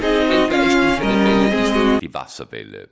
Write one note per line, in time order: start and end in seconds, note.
0.00 0.51 C4
0.00 0.50 D#4
0.00 0.25 G#4
0.00 0.50 D#5
0.28 0.48 F#4
0.48 1.01 C#4
0.48 1.50 C#4
0.48 0.98 F4
0.48 1.00 F5
0.99 1.52 G3
0.99 1.49 A#4
0.99 1.99 D#5
1.50 1.99 G#3
1.50 1.99 C4
1.50 1.75 G#4
1.75 1.99 F#4